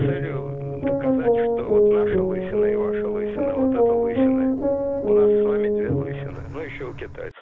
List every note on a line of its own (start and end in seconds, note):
0.00 0.82 C#3
0.82 1.03 C#4
1.03 1.22 C4
1.22 1.64 A#3
1.68 2.10 G#3
2.12 2.51 F#3
2.51 3.35 G#3
3.37 3.55 C#4
3.55 3.75 C4
3.75 4.15 A#3
4.15 4.57 C4
4.61 5.03 C#4
5.03 5.87 G#3
5.88 6.30 C#3